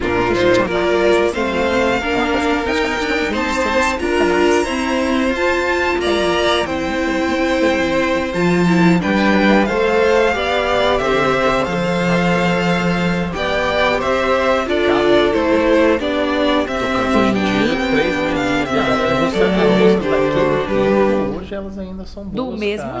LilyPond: <<
  \new Staff \with { instrumentName = "violin" } { \time 4/4 \tempo 4 = 90 ais'8 c''8 d''4 f''2 | g''4 a''4 ais''2 | a''4 ais''4 g''2~ | g''8 a''4 g''4 f''4.~ |
f''8 e''4 f''2~ f''8 | g''4 e''4 d''4 c''4 | d''4 e''4 g''4. f''8 | e''4 d''4 c''4 b'4 | }
  \new Staff \with { instrumentName = "violin" } { \time 4/4 f'4 ais'4 c''4 ais'4~ | ais'4 c''4 ais'4 c''4~ | c''4 d''4 c''2~ | c''4. b'4 c''4 d''8~ |
d''8 c''2.~ c''8 | d''4 c''4 a'2 | g'1~ | g'4 a'4 g'8 fis'8 g'4 | }
  \new Staff \with { instrumentName = "viola" } { \time 4/4 d'8 dis'8 f'4 c'4 d'4 | dis'2 f'4 c'4 | f'2 e'2~ | e'8 f'8 e'8 d'4 a'4 g'8~ |
g'4. a'2~ a'8 | g'2 f'4 e'4 | d'4 c'4 d'8 c'8 d'4 | c'4 a4 d'2 | }
  \new Staff \with { instrumentName = "cello" } { \time 4/4 ais,4 ais4 a4 ais4 | dis'8 d'8 c'4 d'4 e'4 | f'4 ais4 c'2~ | c'8 f4 g4 a4 b8~ |
b8 c'4 f2~ f8 | b4 c'4 d'4 a4 | b4 c'4 b2 | c'4 fis4 d4 g4 | }
>>